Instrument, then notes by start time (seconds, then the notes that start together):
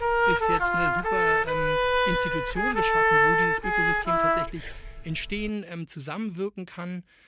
oboe
0.00 A#4
0.40 A4
0.59 F4
1.03 A4
1.46 B4
2.55 G#4
2.74 A4
3.63 G#4
4.05 E4